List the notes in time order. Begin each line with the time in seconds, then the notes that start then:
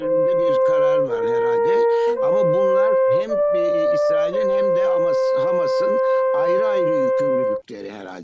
0.00 C5
1.09 A#4
2.16 C5
3.28 D5
4.32 C5